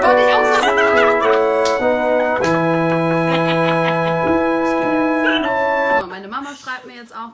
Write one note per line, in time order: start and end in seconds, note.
0.00 0.62 B3
0.00 0.60 F#4
0.00 0.34 B4
0.00 0.61 D5
0.34 0.62 A4
0.61 0.92 C#4
0.61 1.80 E4
0.61 1.22 G#4
0.61 1.21 E5
0.92 1.21 B3
1.21 1.79 A3
1.21 1.81 C#5
1.21 2.41 F#5
1.79 2.39 B3
1.79 2.40 D#4
1.79 5.42 B4
2.41 4.22 E3
2.41 6.01 E4
2.41 5.41 G#5
4.25 4.82 E4
4.82 5.40 D#4
5.40 6.00 C#4
5.40 6.01 C#5
5.40 6.01 A5